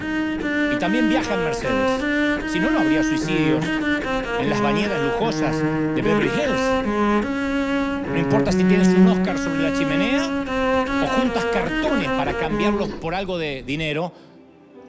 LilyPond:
\new Staff \with { instrumentName = "cello" } { \time 4/4 \tempo 4 = 149 dis'4 d'4 dis'4 ais4 | c'4 d'4 dis'2 | dis4 dis'8 d'8 c'8 ais8 gis4 | ais4 dis2 gis8 ais8 |
c'4 gis4 cis'2 | cis4 fis2 cis'4~ | cis'2 c'4 cis'8 c'8 | ais4 dis'8 cis'8 c'8 ais8 gis4 | }